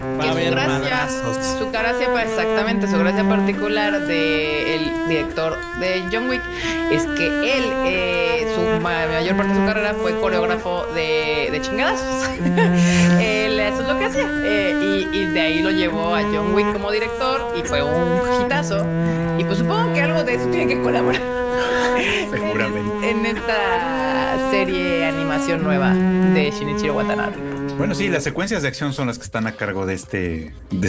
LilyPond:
\new Staff \with { instrumentName = "cello" } { \time 4/4 \tempo 4 = 68 c4 c'4 b8 a8 g4 | d'4 e'4 f'4. e'8 | d'8 c'8 ais8 a8 ais8 g8 a4 | ais4 c'4 f4 c'4 |
d'4 dis'4 gis4 ais4 | b4 e2 b,4 | b4 gis4. ais8 c'4 | cis'4 fis4 gis4 cis4 | }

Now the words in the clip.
Va a haber gracia- madrazos. Su gracia, exactamente, su gracia particular del director de John Wick es que él, eh, su ma- mayor parte de su carrera fue coreógrafo de, de chingadazos. él, eso es lo que hacía. Eh, y, y de ahí lo llevó a John Wick como director y fue un hitazo. Y pues supongo que algo de eso tiene que colaborar. Seguramente. En, en esta serie animación nueva de Shinichiro Watanabe. Bueno, sí, las secuencias de acción son las que están a cargo de este, de